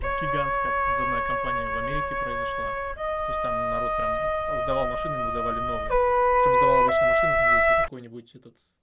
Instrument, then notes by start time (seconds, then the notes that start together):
flute
0.02 C#5
2.95 D#5
5.90 B4
6.88 E5